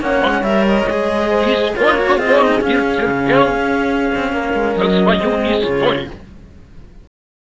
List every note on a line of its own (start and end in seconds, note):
0.00 0.22 A#3
0.00 0.43 C#4
0.00 1.29 C#5
0.00 0.42 F#5
0.23 0.42 G#3
0.42 0.85 G3
0.42 0.87 A#4
0.42 0.64 E5
0.66 1.74 D#5
0.86 1.72 G#3
0.86 1.76 G#4
1.29 1.73 C5
1.75 2.17 A#3
1.75 1.97 F4
1.75 2.16 A#4
1.75 2.18 C#5
1.97 2.18 F#4
2.16 2.61 C4
2.16 2.39 F4
2.16 4.32 G#4
2.16 2.62 D#5
2.39 2.60 D#4
2.60 5.18 C#4
2.60 3.04 C#4
2.60 4.76 F5
3.04 3.46 C#3
3.46 4.10 C#4
4.14 4.32 C4
4.32 4.53 A#3
4.32 5.18 A#4
4.53 4.75 G#3
4.76 5.19 F#3
4.76 5.61 D#5
5.18 5.64 G#3
5.18 5.62 C4
5.18 6.06 G#4
5.61 6.07 C#3
5.61 6.06 F4
5.61 6.04 C#5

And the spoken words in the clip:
народ, и сколько он перетерпел за свою историю.